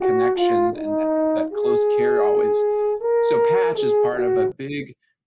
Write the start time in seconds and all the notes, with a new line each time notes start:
0.00 F#4
0.36 F4
0.76 D#4
1.51 G#4
3.00 A#4
3.74 G#4
4.14 F#4